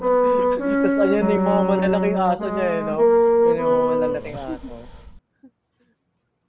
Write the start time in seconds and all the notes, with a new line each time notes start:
0.00 B3
0.57 C#4
1.20 F#3
2.38 G#3
2.96 A#3
3.56 B3